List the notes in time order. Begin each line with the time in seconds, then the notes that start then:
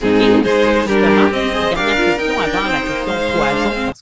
0.00 G#2 C4 D#4 G#4
0.43 G#3 D#4 G#4 C5
0.85 G3 D4 G4 A#4
1.30 C4 D#5
1.51 G#4 C5
1.74 D4 G4 A#4 F5
1.97 F4
2.16 D#4 G5
2.43 D4
2.64 C4 C5
2.86 A#3
3.06 G#3 F5
3.49 D4
3.72 C4